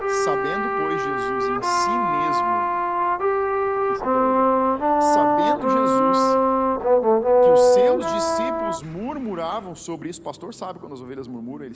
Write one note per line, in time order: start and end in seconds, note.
0.00 1.60 G4
1.61 3.19 F4
3.19 3.99 G4
4.03 4.79 C4
4.79 5.59 D4
5.60 6.80 C4
6.82 7.01 B3
7.01 7.21 A3
7.21 8.00 B3
8.00 8.80 E4